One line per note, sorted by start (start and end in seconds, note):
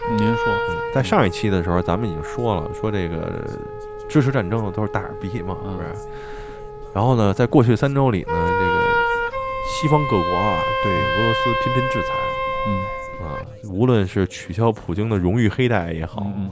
0.00 1.03 A#4
1.03 8.27 G#4
8.27 9.30 A#4
9.32 13.44 C5